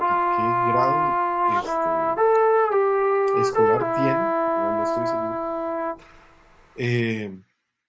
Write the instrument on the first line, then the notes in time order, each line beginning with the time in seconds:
trombone
0.00 F4
1.64 E4
2.16 A4
2.71 G4
3.54 A4
3.80 E4